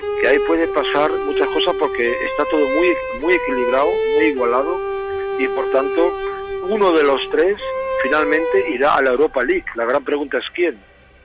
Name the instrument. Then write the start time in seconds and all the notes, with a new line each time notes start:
violin
0.00 G#4
0.60 G4
2.03 C5
3.22 B4
3.80 A4
4.36 G4
7.59 C5
8.16 B4